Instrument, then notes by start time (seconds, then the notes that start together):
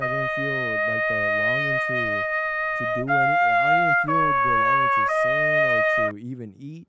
trumpet
0.00 D#5
3.07 F5
4.07 C#5
5.08 D#5